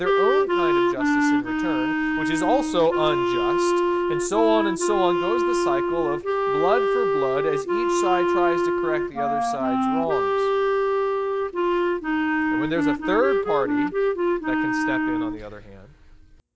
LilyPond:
\new Staff \with { instrumentName = "clarinet" } { \time 4/4 \tempo 4 = 125 g'4 f'4 d'4 dis'4~ | dis'2 f'2~ | f'4 e'4 f'2~ | f'4 g'2. |
f'2. ais4 | c'4 g'2. | f'4 dis'4. d'8 dis'8 g'8 | gis'8 d'8 g'8 f'8 dis'2 | }